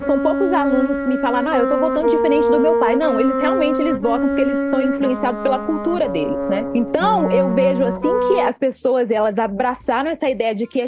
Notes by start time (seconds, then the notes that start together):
0.00 C#4
1.50 C4
2.00 A#3
3.00 C4
4.00 C#4
5.00 G#3
6.00 C#3
7.00 F#3
8.00 B3